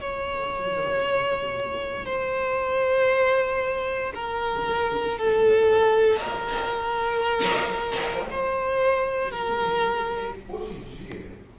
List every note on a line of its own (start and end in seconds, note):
0.00 2.05 C#5
2.05 4.12 C5
4.14 5.18 A#4
5.18 6.19 A4
6.19 8.26 A#4
8.30 9.31 C5
9.31 10.34 A#4